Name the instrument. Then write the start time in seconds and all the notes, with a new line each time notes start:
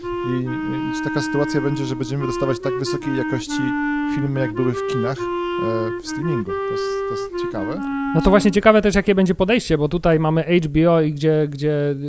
clarinet
0.00 F4
0.43 D#4
2.18 F4
2.59 F#4
2.82 F4
2.99 D#4
3.46 D4
4.31 D#4
4.53 F4
4.72 G4
5.15 F4
6.02 D#4
6.21 F4
6.45 G4
7.30 F4
7.52 D#4
7.72 C#4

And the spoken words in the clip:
i, i czy taka sytuacja będzie, że będziemy dostawać tak wysokiej jakości filmy, jak były w kinach e, w streamingu. To jest, to jest ciekawe. No to właśnie ciekawe też, jakie będzie podejście, bo tutaj mamy HBO i gdzie, gdzie